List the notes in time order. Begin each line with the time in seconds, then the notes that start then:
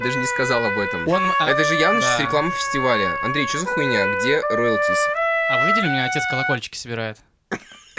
0.00 B4
1.10 C#5
1.48 D5
2.22 C#5
3.65 B4
4.41 D5
5.14 E5
5.83 F#5